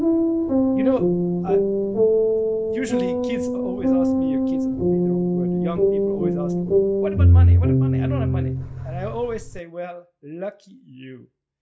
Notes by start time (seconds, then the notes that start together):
0.00 E4
0.48 C4
0.98 F3
1.47 G3
1.94 A3
2.89 B3
3.82 C4
4.79 F3
5.76 G3
6.19 F3
6.69 G3
7.15 F2
7.62 C3